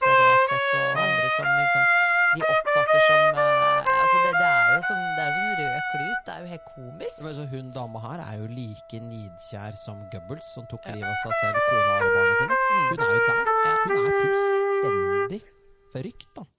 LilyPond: \new Staff \with { instrumentName = "trumpet" } { \time 4/4 \tempo 4 = 125 c''4 cis''4 dis''4 f''4~ | f''4 dis''8 d''8 dis''4 d''4 | c''4 f''4 fis''2~ | fis''4 e''2.~ |
e''1~ | e''2. fis''8 e''8 | d''4 ais'4 c''4 ais'4 | a'4 g'2. | }